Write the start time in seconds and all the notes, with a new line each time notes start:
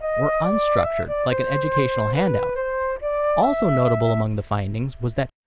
0.00 D#5
0.43 D5
0.84 E5
1.07 D5
1.29 C5
2.14 B4
2.55 C5
3.01 D5
3.42 E5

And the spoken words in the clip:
or unstructured, like an educational handout. Also notable among the findings was that